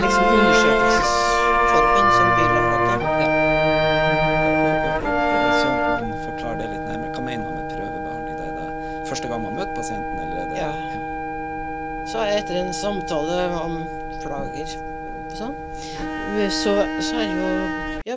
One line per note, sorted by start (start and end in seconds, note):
0.00 1.00 A3
0.00 3.00 F4
0.00 1.02 C5
0.00 1.00 F5
1.01 2.01 A#3
1.01 18.02 A#4
1.01 2.99 D5
2.01 3.00 A#2
2.99 5.00 D#3
2.99 5.01 D#4
2.99 4.99 G5
5.01 6.01 A#3
5.01 6.00 D4
5.01 6.01 F5
6.00 16.01 D#3
6.00 18.00 D#4
6.00 18.01 G5
16.01 18.01 D#4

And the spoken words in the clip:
liksom undersøkelsesformen som Bylov hadde. Ja. Og, og, eh, sånn at man forklarer det litt nærmere. Hva mener man med prøvebehandling? Er det første gang man møter pasienten, eller er det Ja. ja. Så etter en samtale om plager sånn, så, så er jo ja,